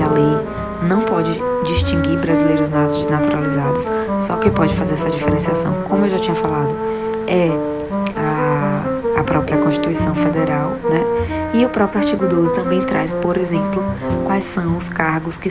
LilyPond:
\new Staff \with { instrumentName = "bassoon" } { \time 4/4 \tempo 4 = 133 a4 gis4 a4 b4 | cis'4 d'4 d4 d'8 cis'8 | b8 a8 g8 a8 g8 fis8 e8 d8 | e8 fis8 d8 a2~ a8~ |
a8 d4 g8 a8 b8 g8 c'8 | ais8 c'8 d'4 dis'8 d'8 c'4 | ais4 dis'4. d'8 c'8 b8 | c'4 f4 g4 c4 | }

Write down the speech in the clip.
a lei não pode distinguir brasileiros natos de naturalizados, só quem pode fazer essa diferenciação, como eu já tinha falado, é a, a própria Constituição Federal, né? E o próprio artigo 12 também traz, por exemplo, quais são os cargos que